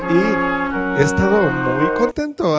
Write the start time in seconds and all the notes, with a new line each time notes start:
0.00 F3 C#4 G#4 C#5
0.70 F#3 F#4 A#4
1.39 F3 D#4 C5
1.77 D#3